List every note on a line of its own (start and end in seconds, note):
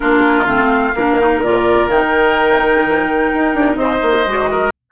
0.00 0.45 A#3
0.00 0.45 D4
0.00 0.95 F4
0.00 0.46 A#4
0.45 0.92 A3
0.45 0.93 C4
0.45 1.40 F5
0.95 1.42 A#3
0.95 1.19 D4
0.95 3.79 A#4
1.19 1.43 D#4
1.42 1.88 A#2
1.42 1.90 F4
1.42 1.89 D5
1.88 3.30 D#3
1.88 4.27 D#4
1.88 3.76 G5
3.34 3.54 D#4
3.54 3.76 D4
3.76 4.00 C4
3.76 4.49 C5
3.76 4.70 D#5
4.02 4.25 A#3
4.26 4.71 G#3
4.26 4.71 F#4
4.51 4.71 A#4